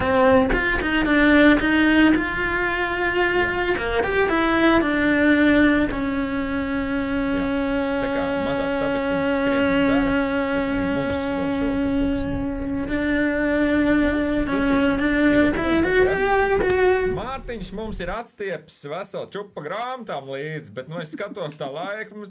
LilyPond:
\new Staff \with { instrumentName = "cello" } { \time 4/4 \tempo 4 = 112 c'4 f'8 dis'8 d'4 dis'4 | f'2. ais8 g'8 | e'4 d'2 cis'4~ | cis'1~ |
cis'1~ | cis'1 | d'2. cis'4 | d'4 e'8 fis'8 g'4 fis'4 | }